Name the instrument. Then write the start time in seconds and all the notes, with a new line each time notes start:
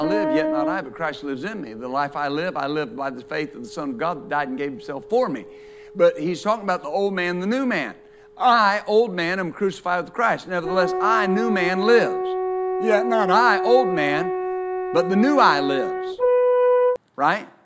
horn
0.01 D#4
0.79 G#4
10.64 F#4
16.18 B4